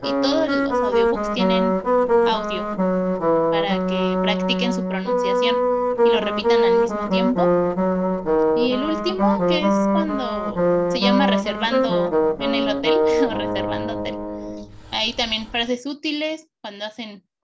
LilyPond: \new Staff \with { instrumentName = "bassoon" } { \time 4/4 \tempo 4 = 131 cis4 cis'8 b8 ais8 gis8 fis4 | b8 ais8 gis4 fis4 e4 | fis2. b4~ | b4 ais8 gis8 ais4 gis8 fis8 |
f4 fis4 dis4 gis4 | g8 f8 g4 gis4 f4 | g4 gis8 c'8 f8 dis8 cis4 | dis4 gis,2. | }